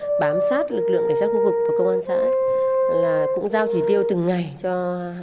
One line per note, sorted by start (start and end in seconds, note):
0.00 0.70 D5
0.70 2.05 A#4
2.05 3.45 C5
3.49 4.19 A#4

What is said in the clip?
bám sát lực lượng cảnh sát khu vực và công an xã là cũng giao chỉ tiêu từng ngày cho